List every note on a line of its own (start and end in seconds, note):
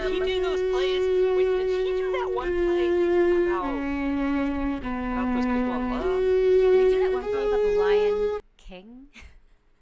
0.00 2.40 F#4
2.41 3.61 F4
3.61 4.81 C#4
4.82 6.01 B3
6.01 7.21 F#4
7.21 8.40 G#4